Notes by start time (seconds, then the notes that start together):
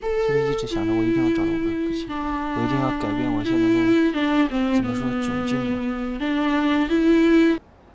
0.02 A4
0.71 E4
2.08 D4
3.45 E4
4.13 D4
4.50 C4
4.83 B3
6.20 D4
6.89 E4